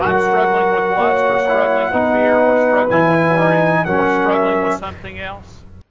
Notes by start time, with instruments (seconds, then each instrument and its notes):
0.00 tuba F#3, trombone F#4, horn A#4, trumpet F#5
0.97 tuba A#3, horn C#5
1.47 trombone E4
1.91 tuba B3, trombone D#4, horn B4
2.90 tuba E3, trombone E4, trumpet G#5
3.38 trombone D#4
3.85 tuba F#3, trombone C#4, horn A#4, trumpet F#5
4.32 trumpet E5